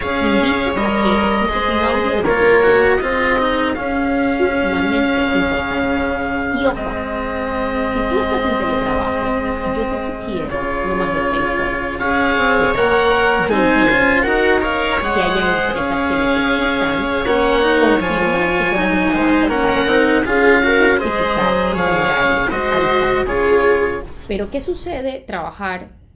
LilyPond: <<
  \new Staff \with { instrumentName = "oboe" } { \time 4/4 \tempo 4 = 80 f''4 dis''2 cis''4 | dis''4 f''2.~ | f''4 dis''2.~ | dis''2 cis''2 |
f''4 fis''4 gis''4 fis''8 f''8 | fis''4 f''2 fis''4 | gis''2 fis''4 f''4 | dis''4 f''4 dis''4 cis''4 | }
  \new Staff \with { instrumentName = "viola" } { \time 4/4 cis''2 c''4 ais'4 | gis'1~ | gis'1~ | gis'1 |
cis''2 c''4 ais'8 cis''8~ | cis''8 c''8 cis''2.~ | cis''4. c''8 ais'4 gis'8 ais'8 | c''4 cis''4 c''4 gis'4 | }
  \new Staff \with { instrumentName = "cello" } { \time 4/4 gis'4 ais'4 gis'4 f'8 fis'8 | f'8 dis'8 cis'2.~ | cis'4 c'2.~ | c'2 f'2 |
gis'4 ais'4 dis'8 f'8 fis'8 ais'8 | gis'2. cis'8 dis'8 | f'4 dis'4 cis'8 dis'8 f'8 fis'8 | gis'2 fis'4 f'4 | }
  \new Staff \with { instrumentName = "bassoon" } { \time 4/4 cis'4 g4 gis4 ais4 | c'4 cis'2 cis4~ | cis4 gis2.~ | gis2 cis2 |
cis'8 c'8 ais4 c'8 cis'8 dis'4 | gis4 cis'2 ais4 | f4 fis8 gis8 ais8 c'8 cis'4 | gis8 fis8 f8 cis8 gis4 cis4 | }
>>